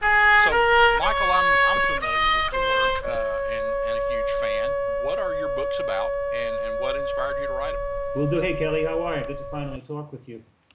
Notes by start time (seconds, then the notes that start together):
0.01 G#4
0.51 A#4
1.02 C#5
2.01 D#5
2.52 C5
3.01 C#5